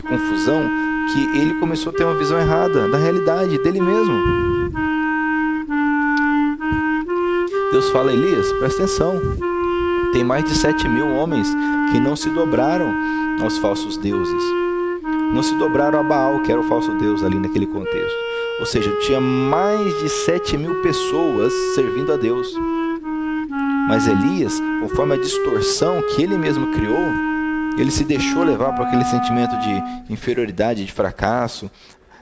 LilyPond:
\new Staff \with { instrumentName = "clarinet" } { \time 4/4 \tempo 4 = 64 dis'2 g'2 | f'4 dis'4 d'4 dis'8 f'8 | g'2 f'4 dis'4 | d'4 dis'2 f'4 |
dis'2. ais'4 | gis'2 fis'2 | e'8 dis'8 cis'4 dis'8 fis'8 g'8 gis'8 | dis'2 cis'8 b4. | }